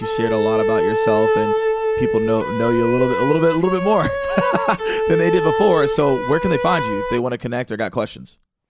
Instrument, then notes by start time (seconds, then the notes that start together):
violin
0.00 A4
2.39 B4
3.63 C#5
4.78 A4
6.01 B4